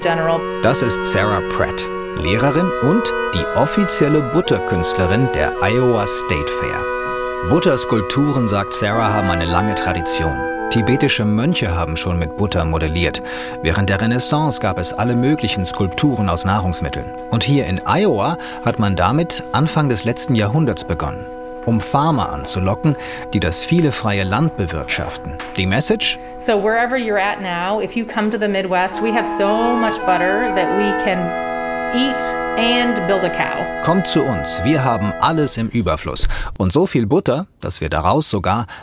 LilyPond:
<<
  \new Staff \with { instrumentName = "flute" } { \time 4/4 \tempo 4 = 54 cis''2 dis''4 e''4 | fis''4 dis''2. | e''8 fis''8 g''4 fis''2~ | fis''1~ |
fis''1~ | fis''1~ | fis''2 gis''4 fis''4 | e''1 | }
  \new Staff \with { instrumentName = "oboe" } { \time 4/4 ais'2 b'2 | cis''4 b'2. | g'8 a'8 b'2.~ | b'1~ |
b'1~ | b'1~ | b'2~ b'8 cis''8 b'8 a'8 | gis'1 | }
  \new Staff \with { instrumentName = "clarinet" } { \time 4/4 fis'2. gis'4 | fis'1 | e'2 dis'2~ | dis'1~ |
dis'1~ | dis'1~ | dis'2 e'4 dis'4 | b1 | }
  \new Staff \with { instrumentName = "bassoon" } { \time 4/4 fis2 b8 ais8 gis4 | ais4 b2. | c'4 b8 a8 b2~ | b1~ |
b1~ | b1~ | b2 gis8 a8 b4 | e1 | }
>>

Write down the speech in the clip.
general. Das ist Sarah Pratt, Lehrerin und die offizielle Butterkünstlerin der Iowa State Fair. Butterskulpturen, sagt Sarah, haben eine lange Tradition. Tibetische Mönche haben schon mit Butter modelliert. Während der Renaissance gab es alle möglichen Skulpturen aus Nahrungsmitteln. Und hier in Iowa hat man damit Anfang des letzten Jahrhunderts begonnen. Um Farmer anzulocken, die das viele freie Land bewirtschaften. Die Message? So wherever you're at now, if you come to the Midwest, we have so much butter that we can eat and build a cow. Kommt zu uns, wir haben alles im Überfluss und so viel Butter, dass wir daraus sogar